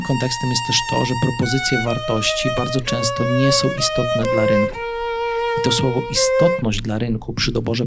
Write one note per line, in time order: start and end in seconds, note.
0.00 1.42 A#5
1.42 1.86 F#5
1.86 2.81 D#5
2.85 3.77 C#5
3.77 4.22 D#5
4.22 4.69 C5
4.73 6.14 A#4
6.14 6.61 C5